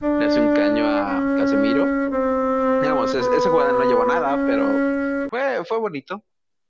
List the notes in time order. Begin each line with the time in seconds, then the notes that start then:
0.01 D4
1.05 C#4
2.11 C4
3.18 B3
4.23 C#4